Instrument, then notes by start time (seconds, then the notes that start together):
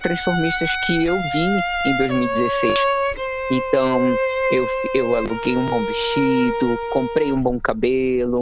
violin
0.00 F#5
1.07 F5
2.09 C#5
3.16 C5
5.28 A#4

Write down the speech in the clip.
transformistas que eu vi em 2016. Então, eu, eu aluguei um bom vestido, comprei um bom cabelo,